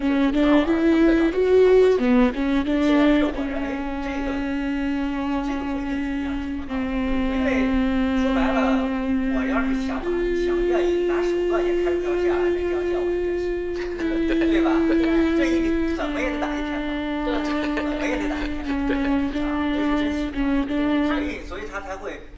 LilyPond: \new Staff \with { instrumentName = "viola" } { \time 4/4 \tempo 4 = 90 cis'8 d'8 e'4 fis'4 b8 cis'8 | d'4 cis'2.~ | cis'2 c'2~ | c'2. f'4~ |
f'1~ | f'4 e'2. | d'1 | cis'4 d'4. cis'8 d'4 | }